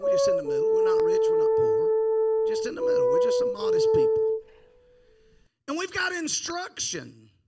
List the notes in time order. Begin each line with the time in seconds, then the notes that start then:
0.00 C#5
0.44 A4
2.77 B4
3.58 A4